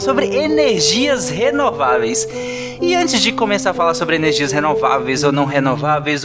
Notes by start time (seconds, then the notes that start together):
0.00 G3
0.48 A3
0.94 B3
1.40 A#3
1.85 A3
2.31 B3
2.78 C4
3.74 B3
4.21 A3
4.43 G3
4.67 A3
5.13 D3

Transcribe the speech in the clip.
sobre energias renováveis. E antes de começar a falar sobre energias renováveis ou não renováveis,